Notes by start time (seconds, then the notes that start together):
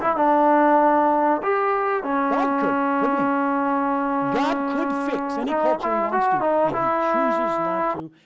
0.00 E4
0.16 D4
1.42 G4
2.03 C#4
5.47 D#4
5.82 E4
6.12 F#4
6.40 D#4
6.72 E4